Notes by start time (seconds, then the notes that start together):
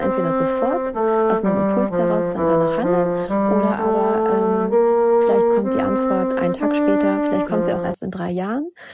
0.00 C4
0.94 A3
1.43 G3
1.90 F3
2.35 E3
2.81 F3
3.28 G3
3.76 A3
4.69 A#3
5.62 C4
6.58 D4
7.48 F3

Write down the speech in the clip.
Entweder sofort aus einem Impuls heraus dann danach handeln oder aber ähm, Vielleicht kommt die Antwort einen Tag später, vielleicht kommt sie auch erst in drei Jahren.